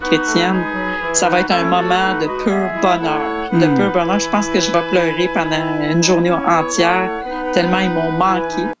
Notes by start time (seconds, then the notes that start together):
0.00 B3 D#4 F#4 B4
0.25 A3
0.50 G#3 G#4
0.72 F#3
1.00 E3 E4
1.23 D#4 F#4
1.47 A3 C#4 E4 C#5
1.74 F#4 A4
1.98 D#4 F#4 B4
2.24 G#3 D#4 F#4
2.47 B3 G#4 E5
2.73 E4
2.98 A3 C#5 F#5
3.48 B3 D#4 B4
3.99 E3 E4 G#5
5.50 E4
5.99 D#4
6.24 C#4 C#5
6.49 B3
6.74 A3 F#5
7.22 B3 D#4 B4
8.23 E3 E4 G#5
8.48 D#4